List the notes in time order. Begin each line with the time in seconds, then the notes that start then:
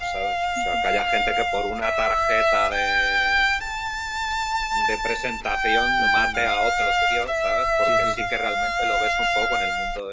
0.00 F5
1.81 E5
2.71 G5
3.60 A5
5.44 G5
6.33 F5
7.27 E5
8.16 F5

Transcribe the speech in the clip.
¿sabes? O sea, que haya gente que por una tarjeta de de presentación mate a otro tío, ¿sabes? Porque sí, que realmente lo ves un poco en el mundo